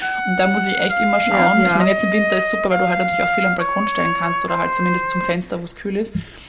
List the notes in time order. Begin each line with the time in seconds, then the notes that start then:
0.00 F#5
0.90 F5
1.79 D#5
2.70 F5
3.58 C#5
4.48 C5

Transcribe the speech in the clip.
und da muss ich echt immer schauen. Ja, ja. Ich meine, jetzt im Winter ist super, weil du halt natürlich auch viel am Balkon stellen kannst oder halt zumindest zum Fenster, wo es kühl ist.